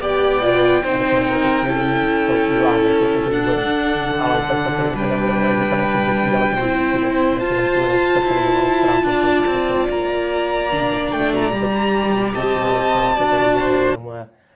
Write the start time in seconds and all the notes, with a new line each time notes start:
0.00 B3 G4 D5 G5
0.42 F4
0.82 C4 D#4 C5
1.27 A#4
1.65 C#4 E4 A4
3.30 D4 F#5
4.11 D3
4.94 G3 B4 G5
6.55 C4 C5
6.61 E4
7.39 F4 A5
8.24 E4
9.03 D4 D5
9.46 C4
9.89 A#3 A#5
10.71 D4
11.11 A3 G5
11.34 A#5
11.51 G3 G4
12.34 C4 D#5 A5
13.15 D4 F#4 D5
13.59 C5